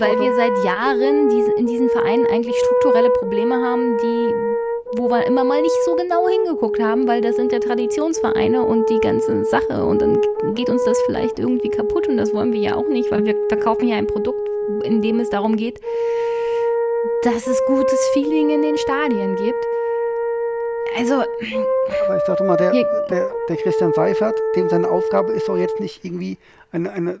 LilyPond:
\new Staff \with { instrumentName = "horn" } { \time 4/4 \tempo 4 = 74 b'4 gis'4 ais'4 b'4 | ais'2 b'4. a'8 | gis'2 a'2 | gis'8. a'16 b'8. a'16 gis'2~ |
gis'2.~ gis'8 ais'8~ | ais'4. c''4 ais'4.~ | ais'2~ ais'8 c''8 d''4~ | d''8 c''16 ais'16 a'2. | }